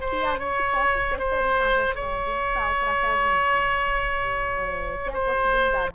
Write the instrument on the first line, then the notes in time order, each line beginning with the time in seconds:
oboe
0.00 C5
0.38 C#5
1.18 C5
1.94 C#5
5.13 C5